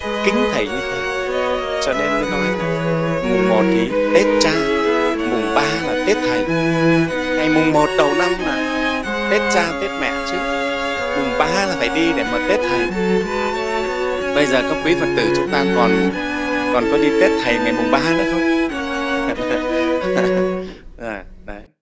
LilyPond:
<<
  \new Staff \with { instrumentName = "violin" } { \time 4/4 \tempo 4 = 93 dis''4 fis''4 dis''4 e''8 fis''8 | cis''2 b'4 e''4 | fis''2 gis''4 fis''4 | ais''4 gis''4 fis''4 f''4~ |
f''2 fis''4. gis''8 | a''2 gis''2 | fis''4 gis''4 a''2 | gis''4 fis''4 dis''4 cis''4 | }
  \new Staff \with { instrumentName = "violin" } { \time 4/4 b'4 cis''2 b'4~ | b'4 ais'4 b'8 ais'8 gis'4 | cis''4 b'2. | cis''4 dis''4 c''4 cis''4~ |
cis''2. b'4 | a'8 b'8 cis''2~ cis''8 b'8 | a'4 b'4 a'4 b'4~ | b'4 cis''4 b'2 | }
  \new Staff \with { instrumentName = "viola" } { \time 4/4 gis'4 fis'2 gis'4~ | gis'4 fis'8 e'8 dis'4 e'4~ | e'4 dis'4 e'4 dis'4 | fis'8 f'8 dis'4 gis'2~ |
gis'2 cis'4 dis'8 f'8 | fis'2. f'4 | cis'4 d'4 e'4 b4 | e'4 cis'4 dis'8 e'8 fis'4 | }
  \new Staff \with { instrumentName = "cello" } { \time 4/4 gis4 ais4 b8 ais8 gis8 fis8 | e4 fis4 gis4 cis'8 b8 | a4 b4 e4 b4 | fis'4 c'4 gis4 cis'4~ |
cis'4 b4 ais4 b4 | fis8 gis8 a8 b8 cis'4 cis4 | fis4 b4 cis'4 dis'4 | e'4 ais4 b4 fis4 | }
>>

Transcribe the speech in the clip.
kính thầy như thế. Cho nên mới nói là mùng một thì tết cha mùng ba là tết thầy. Ngày mùng một đầu năm là tết cha tết mẹ chứ. Mùng ba là phải đi để mà tết thầy bây giờ các quý phật tử chúng ta còn còn có đi tết thầy ngày mùng ba nữa không? Đấy.